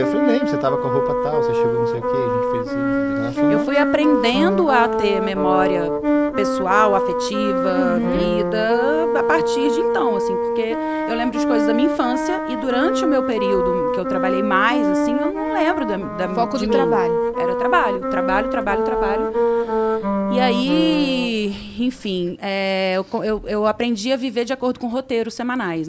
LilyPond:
\new Staff \with { instrumentName = "bassoon" } { \time 4/4 \tempo 4 = 90 d'4 b4 ais4 b4 | cis'4 d'8 cis'8 b8 g8 a4 | d4 d'8 c'8 b4 c'4 | f4 ais2. |
dis'4 d'4 dis'4 c'4 | b4 c'4 d'4 dis'4 | gis4 ais4 b4 c'4 | a4 ais8 a8 g4 f4 | }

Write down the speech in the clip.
Eu falei, lembro, você tava com a roupa tal, você chegou não sei o quê, a gente fez assim. Ela falou, Eu fui aprendendo a ter memória pessoal, afetiva, vida, a partir de então, assim, porque eu lembro de coisas da minha infância e durante o meu período que eu trabalhei mais, assim, eu não lembro da, da Foco de do mim. trabalho. Era trabalho, trabalho, trabalho, trabalho. E aí, enfim, é, eu, eu, eu aprendi a viver de acordo com roteiros semanais,